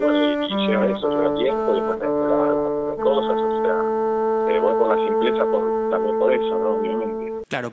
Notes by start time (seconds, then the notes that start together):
0.00 D4
0.49 G3
1.01 D3
1.46 A3
2.00 D3
2.96 A3